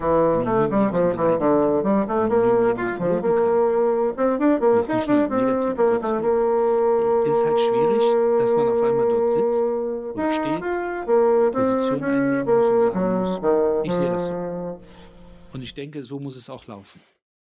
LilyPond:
\new Staff \with { instrumentName = "bassoon" } { \time 4/4 \tempo 4 = 130 e4 a8 g8 f8 e8 d4 | g8 a8 ais4 f'8 f8 ais4~ | ais4 c'8 d'8 ais8 dis'8 d'8 c'8~ | c'8 ais8 a8 ais2~ ais8~ |
ais1~ | ais2 dis'4 f'4 | ais4 c'4 cis'4 ais4 | fis4 dis4 f2 | }